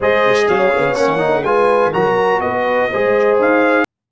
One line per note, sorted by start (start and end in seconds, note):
0.00 0.49 G#3
0.00 0.95 G#4
0.00 0.45 C5
0.00 0.48 D#5
0.48 0.73 C#4
0.48 1.45 C#5
0.48 0.95 F5
0.76 0.97 B3
0.95 1.43 A#3
0.95 1.18 C#4
0.95 1.43 F#5
1.18 1.42 D#4
1.43 1.91 G#3
1.43 1.92 F4
1.43 1.92 B4
1.43 1.92 G#5
1.92 2.40 F#3
1.92 2.89 F#4
1.92 2.41 A#4
1.92 2.41 A#5
2.40 2.88 B3
2.40 3.37 D#5
2.46 2.89 B4
2.89 3.39 G#3
2.89 3.84 G#4
2.89 3.84 C5
3.39 3.84 D#4
3.39 3.84 F5